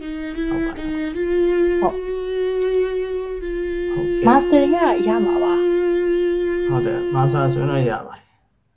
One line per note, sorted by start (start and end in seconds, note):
0.00 0.35 D#4
0.35 0.73 E4
0.77 1.14 D#4
1.14 1.89 F4
1.89 3.41 F#4
3.41 7.97 F4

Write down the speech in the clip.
ဟုတ်ပါဟုတ်ဟုတ် ဟုတ်ကဲ့ master ရ ရမှာပါ ဟုတ်တယ် master ဆိုရင်တော့ရပါတယ်